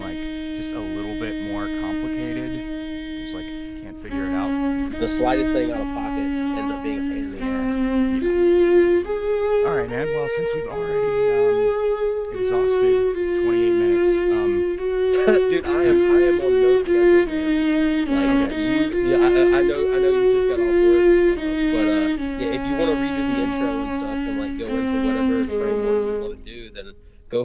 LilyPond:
\new Staff \with { instrumentName = "viola" } { \time 4/4 \tempo 4 = 73 dis'1~ | dis'4 cis'4 dis'4 cis'4~ | cis'4 c'4 f'4 gis'4 | ais'4 gis'2 fis'4 |
f'2 fis'4 f'4 | fis'8 f'8 dis'4 cis'8 dis'8 f'4 | fis'4 f'4 dis'4 cis'4~ | cis'2 c'4 gis4 | }